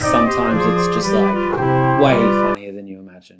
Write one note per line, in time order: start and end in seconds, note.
0.00 0.50 C4
0.00 0.24 D#4
0.00 0.26 D5
0.00 0.51 D#5
0.25 0.51 G4
0.25 1.02 C5
0.51 1.00 F3
0.51 1.04 G#4
0.51 1.54 D5
1.00 1.52 G3
1.00 1.30 G4
1.00 1.54 B4
1.31 1.57 F4
1.55 2.07 C3
1.55 2.08 E4
1.55 2.08 G4
1.55 2.06 C5
2.06 2.55 G3
2.06 2.55 F4
2.06 2.55 B4
2.06 2.55 D5